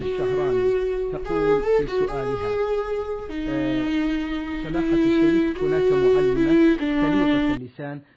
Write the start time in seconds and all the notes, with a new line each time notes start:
0.00 F#4
1.25 G#4
1.63 A4
1.87 F#4
2.08 G#4
3.29 D#4
4.73 E4
5.56 F#4
6.36 E4
6.79 D4